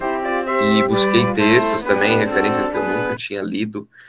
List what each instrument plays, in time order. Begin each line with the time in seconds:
0.00 cello C4, horn E4, saxophone G4, trumpet C5
0.23 horn F4, trumpet D5
0.45 horn G4, saxophone C5, trumpet E5
0.90 cello G3, saxophone B4, trumpet D5
1.16 horn F4
1.36 cello A3, horn E4, saxophone A4, trumpet C5
1.79 cello B3, horn D4, saxophone G4, trumpet B4
2.24 cello C4, saxophone F#4, trumpet A4
2.70 cello B3, saxophone G#4, trumpet B4